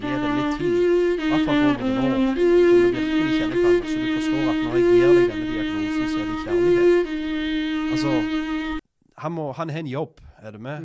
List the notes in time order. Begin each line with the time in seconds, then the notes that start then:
0.02 D4
0.59 F4
1.18 D#4
1.47 D4
1.79 C4
2.36 F4
2.92 D#4
3.52 F4
3.82 D#4
4.72 F4
5.29 D#4
6.48 F4
7.05 D#4